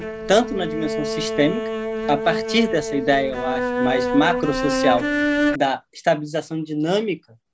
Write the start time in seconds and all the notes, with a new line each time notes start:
0.00 A3
3.33 B3
4.43 C4
5.00 D4